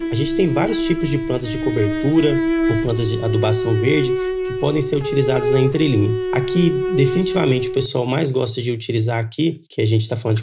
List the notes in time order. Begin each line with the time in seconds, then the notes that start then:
0.00 E4
1.43 D#4
2.14 E4
2.85 F#4
5.00 G#4
5.74 F#4